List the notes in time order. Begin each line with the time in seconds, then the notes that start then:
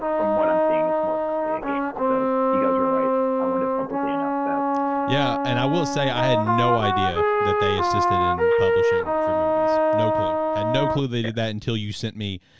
0.00 D#4
1.62 C#4
1.97 C4
3.89 C#4
6.15 D#4
6.46 F4
6.81 F#4
7.15 G#4
7.78 F4
8.38 A#4
9.05 D#4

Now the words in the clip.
from what I'm seeing, it's more likely a game. So you guys were right. I wanted to publicly announce that. Yeah, and I will say I had no idea that they assisted in publishing for movies. No clue. Had no clue they did that until you sent me